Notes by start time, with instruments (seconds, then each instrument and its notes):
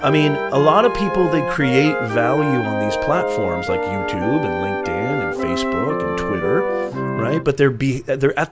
0.00 tuba G3, trombone E4, horn A#4, trumpet G5
0.53 tuba F3, trombone F4, horn G#4, trumpet G#5
0.78 tuba G3, horn A#4
1.06 tuba G#3, horn C5
1.30 tuba F3
1.58 tuba A#3, trombone A#4, horn C#5, trumpet F5
1.83 trombone G#4, horn C5
2.07 tuba D#4, trombone G4, horn A#4, trumpet G5
2.36 tuba D4, trombone F4
2.60 tuba C4, trombone D#4, horn C5
2.87 tuba A#3
3.13 tuba G#3, trumpet F5
3.66 tuba A#3, trombone D4, horn A#4
3.91 horn G#4
4.19 tuba B3, horn G4, trumpet G5
4.83 trumpet F5
5.36 tuba C4, trombone C4, trumpet E5
5.87 tuba F3, horn A4, trumpet D5
6.39 tuba G3, trombone B3, horn G4
6.67 horn F4
6.90 tuba C3, trombone G3, horn E4, trumpet C5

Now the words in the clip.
I mean, a lot of people they create value on these platforms like YouTube and LinkedIn and Facebook and Twitter, right? But they're be they're at